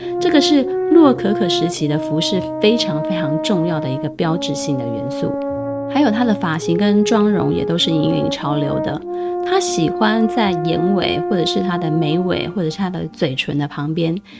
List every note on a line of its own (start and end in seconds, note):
0.00 0.58 F4
0.58 1.15 F#4
1.15 1.75 F4
1.78 4.18 D#4
4.21 6.58 C#4
6.58 7.78 G#4
7.78 8.37 C#4
8.37 8.97 D#4
8.98 12.58 F4